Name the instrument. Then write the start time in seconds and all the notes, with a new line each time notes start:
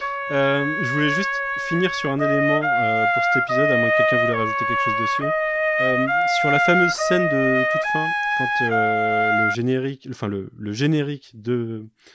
trumpet
0.00 C#5
2.17 D#5
2.62 F5
3.48 D#5
4.33 C#5
5.20 D#5
6.07 F5
6.97 D#5
7.83 G#5
8.70 F5